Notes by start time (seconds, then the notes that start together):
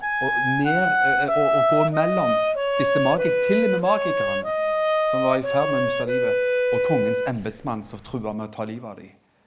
0.00 G#5
0.64 F#5
1.26 E5
1.91 D#5
2.55 C#5
3.17 B4
3.82 C#5
4.43 D#5
5.43 C#5
6.06 B4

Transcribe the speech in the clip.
og, ned, eh, og, og går mellom disse magik, til og med magikerne som var i ferd med å miste livet, og kongens embetsmann som trua med å ta livet av dem.